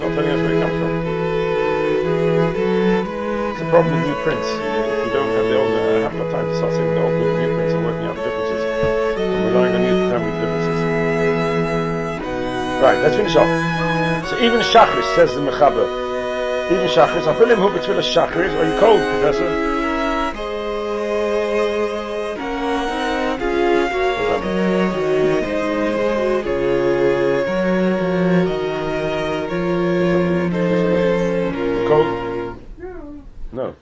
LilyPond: <<
  \new Staff \with { instrumentName = "violin" } { \time 4/4 \tempo 4 = 59 b'1 | cis''2 b'2 | cis''4 dis''4 e''2 | fis''4 gis''4 fis''8 e''8 dis''4~ |
dis''2 fis''4 e''4 | dis''2 fis''4 f''4 | dis''2 cis''2 | dis''4 cis''4 c''4 ais'4 | }
  \new Staff \with { instrumentName = "violin" } { \time 4/4 gis'4 a'4 gis'8 a'8 b'4~ | b'8 a'16 gis'16 a'4 gis'2 | a'2 gis'2 | b'2 cis''4 b'4~ |
b'2 gis'4. ais'8 | c''2 ais'4 gis'8 cis''8~ | cis''4 c''4 gis'4 ais'4~ | ais'2 a'4 f'4 | }
  \new Staff \with { instrumentName = "viola" } { \time 4/4 e'4 fis'2 e'4~ | e'1~ | e'4 fis'4 b2 | dis'4 e'8 dis'8 fis'2~ |
fis'2 dis'4 e'4 | gis'2 cis'8 dis'8 f'8 fis'16 gis'16 | ais'8 fis'8 dis'8 gis'16 fis'16 f'4 fis'4~ | fis'4 f'4 dis'8 cis'4. | }
  \new Staff \with { instrumentName = "cello" } { \time 4/4 e4. dis8 e8 fis8 gis8 e8 | a4 a,4 e2 | a4 fis4 e2 | b,4 e4 ais4 b4~ |
b2 c'4 cis'4 | gis2 ais8 c'8 cis'8 ais8 | fis8 dis8 gis4 cis4 fis8 f8 | dis4 f2 ais,4 | }
>>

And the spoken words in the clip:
not telling us where it comes from. It's a problem with new prints. If you don't have the old, I haven't got time to start sitting with the old prints and new prints and working out the differences. I'm relying on you to tell me the differences. Right, let's finish off. So even Shachris, says the Mechaber, even Shachris, I feel him who between Shachris, are you cold, Professor? What does that mean? what does that mean in English? Yes or no? Yes. Yes. You cold? No. No.